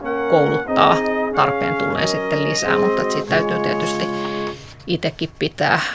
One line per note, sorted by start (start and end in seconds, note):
0.00 0.66 A#3
0.00 0.65 C#4
0.00 0.66 A#4
0.00 0.67 F#5
0.66 1.31 C4
0.66 1.31 D#4
0.66 1.96 G#4
0.66 1.32 D#5
1.31 2.61 C#4
1.31 1.96 C#4
1.31 1.96 F5
1.96 2.62 F#3
1.96 2.61 A#4
1.96 3.26 D#5
2.62 3.28 G#3
2.62 3.26 C4
2.62 2.93 G#4
2.93 3.26 F#4
3.26 4.59 C#3
3.26 4.56 G#3
3.26 4.59 F4
3.26 4.57 C#5